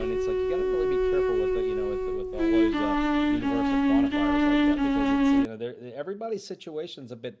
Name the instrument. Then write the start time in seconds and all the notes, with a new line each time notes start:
viola
0.00 F#4
2.38 E4
2.72 D4
3.42 C#4
4.11 D4
4.77 C#4